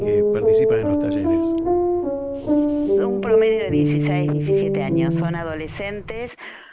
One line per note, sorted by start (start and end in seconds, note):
0.00 0.41 G#3
0.41 0.82 A3
0.82 1.23 D4
1.24 1.64 E4
1.65 2.02 F4
2.02 2.43 C#4
2.46 2.86 D4
2.87 3.26 G3
3.26 3.67 A3
3.69 4.46 D3
4.46 4.87 G3
4.88 5.29 E3